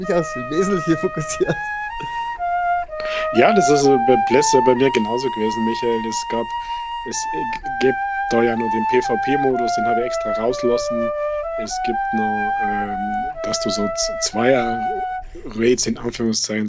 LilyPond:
\new Staff \with { instrumentName = "flute" } { \time 4/4 \tempo 4 = 126 dis''2. gis''4 | ais''4 f''4 dis''4 f''4 | g''4 a''4 ais''2~ | ais''2. a''4 |
g''2 a''4 g''4 | f''4 e''4 d''2 | e''8 fis''8 g''2 fis''4 | e''2 fis''2 | }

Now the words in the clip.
mich aufs Wesentliche fokussiert. Ja, das ist bei Bless bei mir genauso gewesen, Michael. Es gab, es gibt da ja nur den PvP-Modus, den habe ich extra rauslassen. Es gibt noch, ähm, dass du so Zweier-Raids in Anführungszeichen,